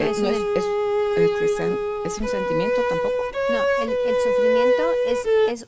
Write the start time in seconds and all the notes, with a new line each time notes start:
0.00 G#4
2.22 B4
3.33 C#5
3.87 B4
5.24 A4